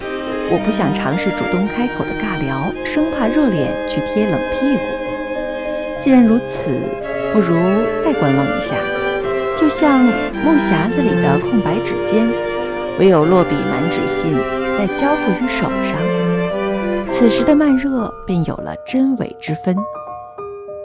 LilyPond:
<<
  \new Staff \with { instrumentName = "violin" } { \time 4/4 \tempo 4 = 109 dis''2 f''4 g''4~ | g''4 gis''2.~ | gis''1~ | gis''8. e''2 f''4 g''16~ |
g''8. e''4 f''4 g''4 a''16~ | a''8. d''2.~ d''16 | f''2 e''8 f''8 g''4 | f''8 e''8 d''2 c''4 | }
  \new Staff \with { instrumentName = "violin" } { \time 4/4 g'8 gis'8 ais'2.~ | ais'4 c''2.~ | c''1~ | c''8. cis''2 d''4~ d''16~ |
d''8. c''2 ais'4 a'16~ | a'8. ais'2.~ ais'16 | g'1 | c''2 b'4 g'4 | }
  \new Staff \with { instrumentName = "viola" } { \time 4/4 dis'2 d'4 dis'4~ | dis'1~ | dis'1~ | dis'8. gis'4 a'2 g'16~ |
g'4.~ g'16 c'8 d'8 e'4 f'16~ | f'1 | d'2 c'4 d'4 | c'4 a'4 g'8 f'8 e'4 | }
  \new Staff \with { instrumentName = "cello" } { \time 4/4 c'4 g4 ais4 dis4~ | dis4 gis2.~ | gis1~ | gis8. cis'4 a4 d'4 b16~ |
b8. c'8 ais8 a4 g4 f16~ | f8. ais2.~ ais16 | b2 c'4 b4 | a8 g8 f4 g4 c4 | }
>>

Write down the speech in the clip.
我不想尝试主动开口的尬聊，生怕热脸去贴冷屁股。既然如此，不如再观望一下。就像木匣子里的空白纸笺，唯有落笔满纸信，再交付于手上，此时的慢热便有了真伪之分。